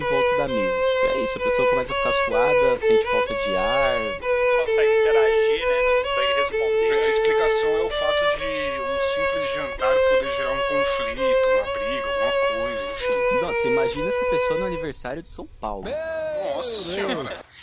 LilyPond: \new Staff \with { instrumentName = "violin" } { \time 4/4 \tempo 4 = 129 b'4 c''2 b'4 | cis''4 b'4 a'8 b'8 cis''4~ | cis''4 b'4 a'2 | b'4 cis''4 a'2~ |
a'4 d''4 cis''2~ | cis''4 c''4 cis''2 | c''4 cis''2. | b'4 ais'4 b'2 | }